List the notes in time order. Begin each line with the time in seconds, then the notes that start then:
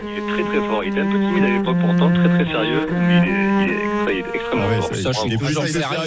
0.00 G#3
0.83 G3
1.64 F3
2.46 D#3
2.90 F3
3.27 G3
3.70 G#3
4.09 A#3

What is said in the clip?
Il est très très fort. Il était un peu timide à l'époque pourtant, très très sérieux, mais il est, il est, extra- il est extrêmement Ah ouais, fort. ça, Ça, suis il est plus en sérieux.